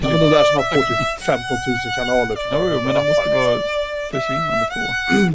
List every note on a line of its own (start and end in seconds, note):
0.02 0.58 D5
0.58 1.17 E5
1.21 2.35 F#5
2.35 4.12 D5
4.12 4.70 E5
4.70 5.28 F#5